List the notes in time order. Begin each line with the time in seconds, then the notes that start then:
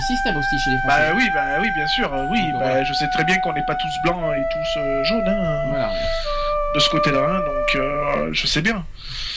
0.00 G5
2.09 F#5
4.18 E5
6.24 D5